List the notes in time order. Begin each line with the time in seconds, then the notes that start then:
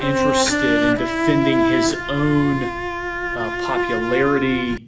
0.00 C4
0.48 D4
0.96 E4
1.92 F4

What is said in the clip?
interested in defending his own uh, popularity.